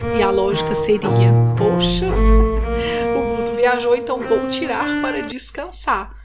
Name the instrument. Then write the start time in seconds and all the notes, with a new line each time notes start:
double bass
0.00 A#3
0.52 D#3
1.06 A#2
1.57 F3
2.15 A3
2.63 A#3
4.24 C4
4.78 D4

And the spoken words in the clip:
E a lógica seria: poxa, o Guto viajou, então vou tirar para descansar.